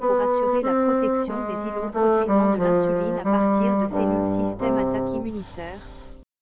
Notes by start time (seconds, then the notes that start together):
0.00 B3
0.62 C4
1.27 G#3
1.93 A3
2.27 G3
2.57 F3
3.23 G3
3.90 G2
4.58 C3